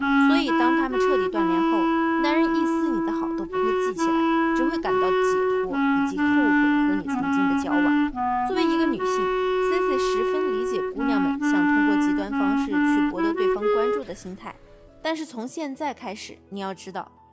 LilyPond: \new Staff \with { instrumentName = "clarinet" } { \time 4/4 \tempo 4 = 137 cis'4 e'4 fis'4 e'4~ | e'1 | fis'4 e'2 fis'4~ | fis'4 cis'4 d'2 |
cis'16 b16 cis'4 d'4 b4 e'8~ | e'8 fis'2.~ fis'8~ | fis'4 cis'4 d'2 | cis'4 d'4 e'8 fis'8 gis'4 | }